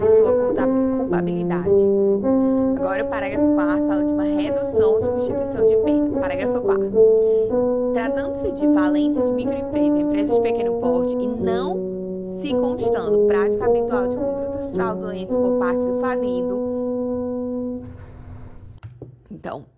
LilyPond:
\new Staff \with { instrumentName = "tuba" } { \time 4/4 \tempo 4 = 108 a8 b8 c'4 f4 g4 | c'4 cis'4 d'2 | cis'8 a8 b8 cis'8 a8 d'8 cis'8 b8 | g8 a4 b4 cis'4 d'8~ |
d'8 b8 cis'8 d'4 ais4 b8~ | b8 fis2 b8 ais8 gis8~ | gis8 ais8 b8 cis'4 fis4 b8~ | b1 | }